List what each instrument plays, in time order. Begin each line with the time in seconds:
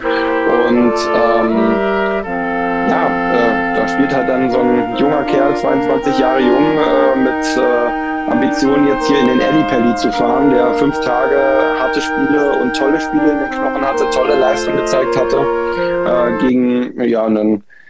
0.00 bassoon A#3, clarinet E4, oboe G4, flute C5
0.73 bassoon A3, clarinet F4, oboe A4, flute D5
1.48 bassoon G3, clarinet G4, oboe A#4, flute E5
2.22 bassoon F3, clarinet C4, oboe A4, flute F5
4.49 bassoon A#3, clarinet D4, oboe A#4
4.87 bassoon C4, clarinet D#4
5.23 bassoon D4, clarinet F4
5.62 bassoon A#3, clarinet D4
6.00 bassoon C4, clarinet D#4, flute G5
6.37 bassoon D4, clarinet F4, flute G#5
6.73 bassoon A#3, clarinet D4, flute G5
7.11 clarinet D#4, bassoon D#4
8.26 bassoon D4
8.63 bassoon C4, oboe C5
8.98 bassoon A#3
9.36 bassoon G#3, flute F5
10.12 bassoon A#3, clarinet D4, oboe A#4
10.86 bassoon D#3, clarinet D#4, flute G5
12.73 bassoon D#4
13.15 bassoon D4
13.48 bassoon C4, oboe C5
13.91 bassoon A#3
14.23 bassoon A3, clarinet F4, flute F5
14.64 flute D#5
14.99 bassoon A#3, flute C#5
15.36 oboe A#4
15.75 bassoon F3, flute C5
16.14 oboe A4
16.31 clarinet D#4